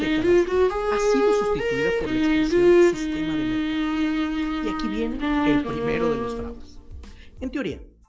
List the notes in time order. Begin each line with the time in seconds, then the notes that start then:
0.00 D#4
0.23 F4
0.47 F#4
0.69 G#4
1.59 A#4
2.05 D#4
2.50 F4
2.93 D#4
5.20 D4
5.63 A#3